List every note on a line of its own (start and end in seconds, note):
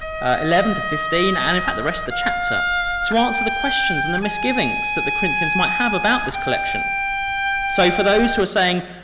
0.00 2.09 D#5
2.09 3.14 F5
3.15 4.21 G5
4.22 6.32 G#5
6.33 8.43 G5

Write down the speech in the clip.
uh, 11 to 15, and in fact the rest of the chapter, to answer the questions and the misgivings that the Corinthians might have about this collection. So, for those who are saying,